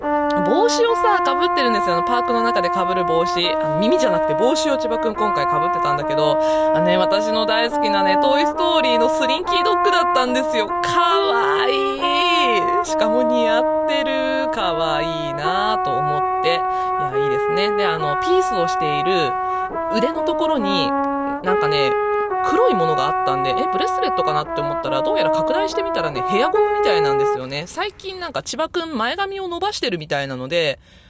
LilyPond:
\new Staff \with { instrumentName = "trombone" } { \time 4/4 \tempo 4 = 70 d'4 f'2. | dis'2 f'4 dis'4~ | dis'4 d'4 dis'4 f'4 | dis'8 f'8 g'4 f'4 dis'4~ |
dis'4 e'4 fis'2 | gis'4 fis'2 e'8 dis'8 | cis'4 gis'4 fis'2~ | fis'8 e'8 dis'4 e'8 fis'8 gis'4 | }